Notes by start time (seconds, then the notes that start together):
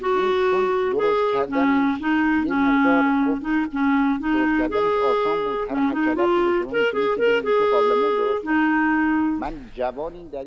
0.00 F#4
0.96 G#4
1.48 C#4
1.99 D#4
2.46 C#4
3.41 D#4
3.72 C#4
4.19 D#4
4.68 G#4
5.69 C#4
5.91 D#4
6.15 F4
6.71 A#4
6.92 G#4
7.18 A#4
7.43 G#4
8.43 D#4